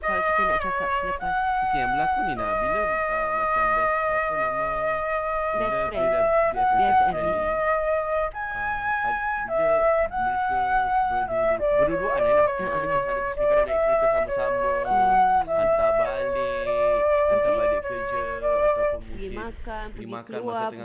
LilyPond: \new Staff \with { instrumentName = "flute" } { \time 4/4 \tempo 4 = 101 dis''4 cis''4 fis''2 | dis''1~ | dis''2 e''4 fis''4 | dis''2 gis''2 |
e''4 fis''2 e''8 d''8 | cis''8 d''8 cis''4. d''8 e''4 | cis''4 fis''4 e''4 cis''4 | d''2 cis''4 d''4 | }